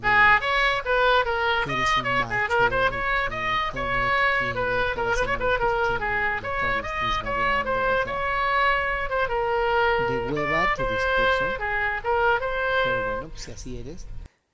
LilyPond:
\new Staff \with { instrumentName = "oboe" } { \time 4/4 \tempo 4 = 145 gis'4 cis''4 b'4 ais'4 | dis''4 cis''8 gis'8 ais'8 c''8 cis''4 | dis''4 cis''2 b'4 | ais'8 b'16 cis''16 b'8 ais'4 gis'4 cis''8~ |
cis''8 dis''4 cis''4 c''4 cis''8~ | cis''2 c''8 ais'4.~ | ais'4 d''4 c''2 | gis'4 ais'4 c''2 | }